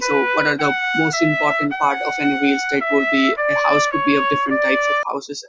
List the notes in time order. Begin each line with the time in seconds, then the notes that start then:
0.01 B4
0.58 F#5
1.12 E5
1.70 F#5
2.80 E5
3.36 D5
3.91 C#5
4.50 D5